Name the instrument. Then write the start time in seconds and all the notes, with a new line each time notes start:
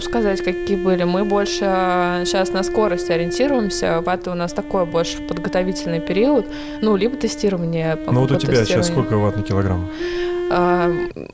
viola
0.00 F4
4.45 D4
7.78 D#4
9.99 F4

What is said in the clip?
сказать, какие были. Мы больше сейчас на скорость ориентируемся. Ваты у нас такой больше в подготовительный период. Ну, либо тестирование. по- Ну вот у тебя сейчас сколько ватт на килограмм? А,